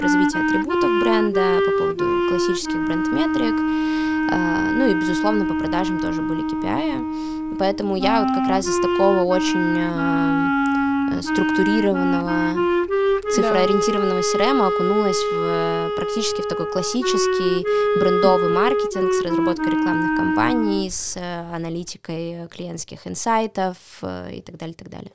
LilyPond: \new Staff \with { instrumentName = "clarinet" } { \time 4/4 \tempo 4 = 92 d'8 dis'8 f'4 g'4 f'4 | dis'1~ | dis'1~ | dis'16 c'4 f'4 dis'4 cis'8.~ |
cis'4~ cis'16 dis'4 cis'8 dis'8 f'8 g'16~ | g'16 gis'2.~ gis'8.~ | gis'2 fis'4 gis'4~ | gis'4 fis'8 e'8 dis'2 | }